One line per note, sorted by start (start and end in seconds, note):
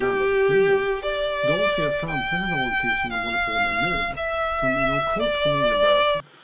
0.00 1.02 G4
1.02 2.05 D5
2.07 3.09 G5
3.09 4.13 F5
4.16 5.19 E5
5.19 6.20 D5